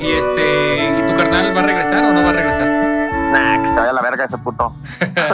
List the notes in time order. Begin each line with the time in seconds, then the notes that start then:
0.00 B3 F#4 B4 D5
0.76 C#4 E4 A4 E5
1.54 D4 F#5
2.32 E5
3.07 C#4 E4 A5